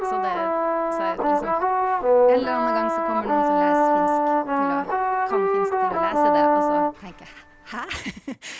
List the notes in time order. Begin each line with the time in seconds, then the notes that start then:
0.00 F#4
0.35 E4
1.22 D4
1.43 E4
1.61 F#4
2.01 B3
2.42 E4
3.27 D4
4.45 C#4
4.91 F#4
5.30 G4
5.71 F#4
5.92 E4
6.12 D4